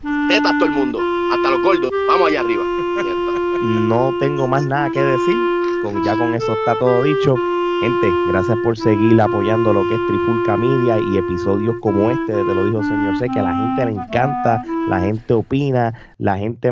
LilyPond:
\new Staff \with { instrumentName = "clarinet" } { \time 4/4 \tempo 4 = 127 d'2 f'2 | g'4 f'2.~ | f'2 e'8 f'4.~ | f'8 e'4 a'4 g'4 f'8~ |
f'2~ f'8 e'4 f'8~ | f'1~ | f'4 e'4 f'4 d'4 | c'4. b16 a16 b4 e'4 | }